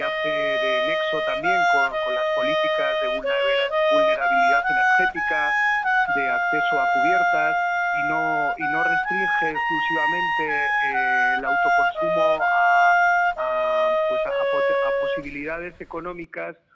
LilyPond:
\new Staff \with { instrumentName = "clarinet" } { \time 4/4 \tempo 4 = 126 dis''2. f''4 | dis''2~ dis''8. cis''4 dis''16~ | dis''8. f''4 fis''4 gis''4~ gis''16~ | gis''16 fis''8 f''2.~ f''16~ |
f''2 fis''4 gis''4 | ais''2 gis''4 fis''4 | f''4 dis''4 f''2 | dis''2 cis''2 | }